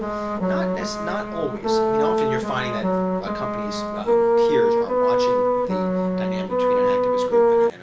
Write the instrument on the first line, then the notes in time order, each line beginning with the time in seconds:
bassoon
0.00 G#3
0.40 F#3
0.78 G#3
1.63 A3
2.41 G#3
2.82 F#3
3.25 G#3
4.05 A#3
4.86 B3
5.67 F#3
6.48 B3
7.30 A#3